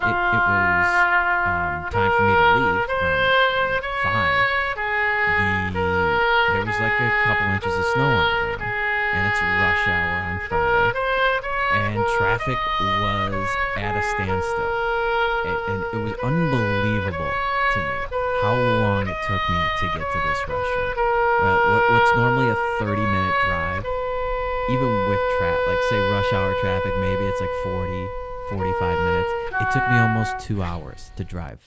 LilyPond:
\new Staff \with { instrumentName = "oboe" } { \time 4/4 \tempo 4 = 63 f'2 ais'4 c''4 | cis''4 gis'4 ais'4 gis'4 | ais'4 gis'2 ais'8 c''8 | cis''8 ais'8 dis''4 cis''8 gis'8 ais'4~ |
ais'4 b'4 cis''4 b'4 | dis''4 cis''8 b'8 ais'2 | cis''4 b'2.~ | b'2 ais'4 fis'4 | }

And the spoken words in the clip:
it, it was um, time for me to leave around you know five the there was like a couple inches of snow on the ground and it's rush hour on friday and traffic was at a standstill. And, and it was unbelievable to me how long it took me to get to this restaurant. What what's normally a 30 minute drive even with tra- like say rush hour traffic maybe it's like 40 45 minutes. It took me almost two hours to drive